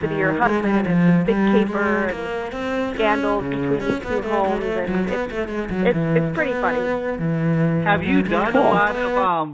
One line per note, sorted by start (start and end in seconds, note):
0.02 0.42 D#3
0.42 0.63 G#3
0.63 0.85 G3
0.86 1.26 F3
1.26 1.66 G3
1.66 2.09 G#3
2.10 2.51 A#3
2.51 2.94 C4
2.96 3.39 C#4
3.39 3.80 C#3
3.80 4.01 C#4
4.03 4.23 B3
4.23 4.44 A3
4.46 4.61 G#3
4.61 4.82 A3
4.87 5.08 F#3
5.08 5.29 B3
5.30 5.48 A3
5.48 5.69 G#3
5.69 5.91 F#3
5.92 6.34 E3
6.36 7.19 B3
7.19 8.03 E3
8.04 8.25 F#3
8.26 8.45 G#3
8.45 8.87 A#3
8.87 9.27 B3